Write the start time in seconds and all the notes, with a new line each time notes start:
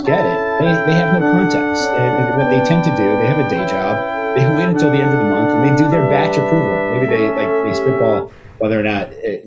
0.00 C#4 A5
0.07 E4 A4
0.64 G5
1.19 D4 F#5
1.79 C#4
2.38 B3 B4 G5
3.53 C#4 E4
4.13 A4
4.72 D4 F#5
5.90 G3 B4 E5
7.07 A3 C#4 A4
7.70 G4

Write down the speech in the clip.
get it, they, they have no context. And, and, what they tend to do, they have a day job. They wait until the end of the month and they do their batch approval. Maybe they like they spitball whether or not it